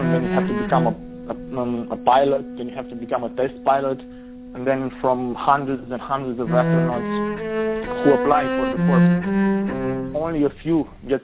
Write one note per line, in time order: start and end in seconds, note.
0.00 0.22 E3
0.22 0.46 F#3
0.46 0.69 G#3
0.70 0.92 E3
0.92 6.46 B3
6.46 6.92 E3
6.93 7.37 G#3
7.37 7.83 A3
7.86 8.31 B3
8.31 8.75 C4
8.75 9.22 F3
9.22 9.68 G3
9.70 10.16 C3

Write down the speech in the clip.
and then you have to become a a, um, a pilot then you have to become a test pilot and then from hundreds and hundreds of astronauts who apply for the corps only a few get